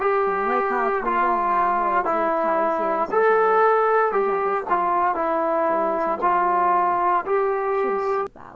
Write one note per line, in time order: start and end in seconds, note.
0.00 1.03 G4
1.04 2.05 F4
2.05 3.08 E4
3.11 4.11 A4
4.11 4.63 G4
4.69 5.14 F4
5.14 6.18 E4
6.21 7.25 F4
7.26 8.27 G4